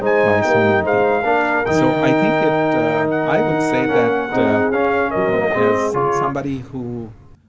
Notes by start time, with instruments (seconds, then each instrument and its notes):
0.00 tuba G#3, trombone D#4, horn C5, trumpet G#5
0.41 tuba A#3, horn G4, trumpet G5
0.83 tuba G#3, horn C5, trumpet F5
1.21 tuba A#3, trombone D4, horn A#4
1.65 tuba D#3, trombone D#4, trumpet G5
3.10 trumpet F#5
3.49 tuba D#4
3.87 tuba A#3, trombone C#4
4.31 tuba C4, trombone D#4, horn G#4
4.70 tuba C#4, trombone C#4, trumpet F5
5.10 tuba F#3, horn A#4, trumpet D#5
5.32 trombone C4
5.38 trombone A#3
5.52 tuba G#3, trombone C4, horn G#4
5.93 tuba C#3, trombone F4, trumpet C#5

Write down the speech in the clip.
by so many people. Yeah. So I think it, uh, I would say that uh, uh, as somebody who